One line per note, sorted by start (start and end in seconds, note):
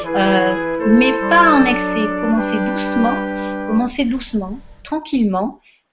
0.00 0.78 E3
0.00 1.57 E4
0.00 0.78 G#4
0.00 0.80 B4
0.78 1.17 A3
0.78 2.34 A4
0.78 1.56 C5
1.20 1.58 G3
1.56 2.34 F#3
1.56 3.91 D4
1.56 2.34 D5
2.34 3.90 G3
2.34 3.91 G4
2.34 3.91 B4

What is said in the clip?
euh, mais pas en excès. Commencez doucement, commencez doucement, tranquillement,